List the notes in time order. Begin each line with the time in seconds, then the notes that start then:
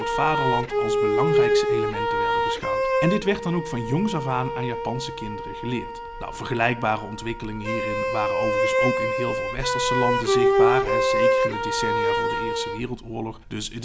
0.00 A#4
0.69 G#4
1.93 A#4
2.61 C5
3.21 A#4
7.65 C5
9.61 B4
10.25 G4
10.85 C5
11.51 A#4